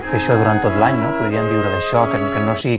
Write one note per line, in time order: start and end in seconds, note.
0.00 0.66 C4
0.00 0.65 D#4
0.00 0.98 G#4
0.00 0.33 G#5
0.33 0.65 F#5
0.65 1.29 C#4
0.65 1.29 E4
0.65 1.29 E5
0.99 1.31 A#4
1.29 1.94 G#3
1.29 2.60 G#4
1.29 1.96 C5
1.29 1.94 D#5
1.94 2.59 C#4
1.94 2.61 C#5
1.94 2.61 E5